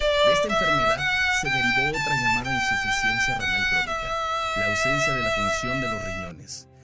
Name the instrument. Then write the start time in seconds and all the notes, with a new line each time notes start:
violin
0.00 D5
0.49 E5
0.97 F#5
1.44 G5
1.93 A5
2.44 G5
3.39 F#5
3.86 E5